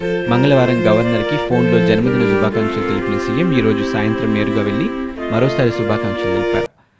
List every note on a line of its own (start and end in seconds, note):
0.00 0.22 F3
0.00 1.75 F4
0.00 0.24 A4
0.00 1.01 C5
0.26 0.49 G3
0.26 0.50 A#4
0.49 0.75 A3
0.49 1.23 C5
0.76 1.00 F3
1.00 1.49 A#3
1.00 1.51 D5
1.23 1.48 A#4
1.49 1.99 F3
1.49 2.02 A4
1.49 2.01 C5
1.77 2.03 E4
2.02 2.53 G3
2.02 2.53 D4
2.02 2.50 G4
2.02 2.51 A#4
2.50 2.76 A3
2.50 5.68 C4
2.50 3.51 F4
2.50 2.99 A4
2.76 3.02 A#3
2.99 5.14 C4
2.99 5.13 G4
3.52 5.16 E4
5.14 5.65 A3
5.14 6.18 F4
5.14 5.67 D#5
5.68 6.17 A#3
5.68 6.66 A#3
5.68 6.66 D5
6.17 6.66 F4
6.17 6.66 A#4